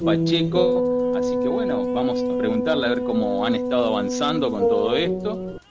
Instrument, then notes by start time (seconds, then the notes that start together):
tuba
0.00 E3
0.53 B3
4.58 A#3
5.03 F#3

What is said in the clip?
Pacheco. Así que bueno, vamos a preguntarle a ver cómo han estado avanzando con todo esto.